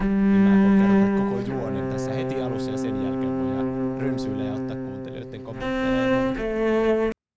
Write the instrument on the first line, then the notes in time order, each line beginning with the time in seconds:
cello
0.00 G3
1.53 C3
5.60 C4
6.37 A3